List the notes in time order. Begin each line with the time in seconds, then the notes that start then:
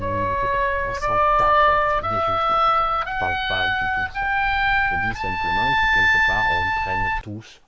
0.00 C#5
1.01 D5
2.02 E5
3.05 F#5
4.14 G5
5.15 A5